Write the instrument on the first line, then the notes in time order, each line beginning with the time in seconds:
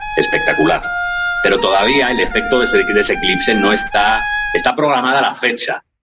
oboe
0.00 G#5
0.81 F5
1.57 A#5
2.30 F5
3.12 G5
3.90 G#5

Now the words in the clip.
espectacular. Pero todavía el efecto de ese, de ese eclipse no está, está programada la fecha,